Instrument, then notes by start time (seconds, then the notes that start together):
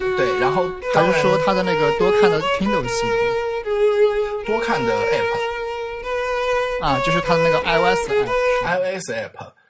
violin
0.00 F#4
0.82 B4
1.62 A#4
2.00 G#4
2.40 C#5
2.64 B4
2.83 A#4
3.63 G#4
4.43 A#4
6.03 B4
6.87 C#5
7.24 B4
7.65 A#4
8.08 G#4
8.25 B4